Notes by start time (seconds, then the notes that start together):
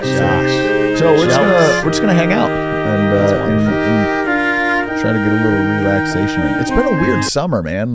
0.00 C3 D#4 G4 C5
0.62 G#3
0.93 G#4
1.23 F3 F4 D5
1.81 D#3 A#3 G4 D#5
3.65 D#4 G4 A#4
4.24 D4 F4 F5
4.84 D#4 G5
5.48 D#3
6.10 D#4
6.36 D4
6.68 C4 C5
6.96 G#5